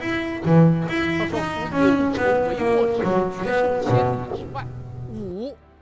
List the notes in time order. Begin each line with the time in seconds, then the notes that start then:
0.00 E4
0.45 E3
0.88 E4
1.31 D#4
1.71 C#4
2.17 B3
2.58 A#3
3.03 F#3
3.45 B3
3.88 B2